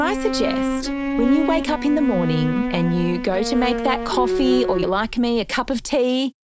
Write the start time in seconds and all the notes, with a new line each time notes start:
0.00 C4
0.84 C#4
1.66 B3
3.33 A#3
4.11 F#3